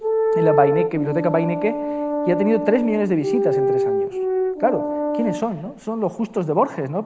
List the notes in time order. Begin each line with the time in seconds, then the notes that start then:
0.00 A4
0.94 D4
3.20 G4
4.10 F#4
4.55 D4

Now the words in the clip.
en la Beinecke, Biblioteca Beinecke, y ha tenido 3 millones de visitas en tres años. Claro, ¿quiénes son? No? Son los justos de Borges, ¿no?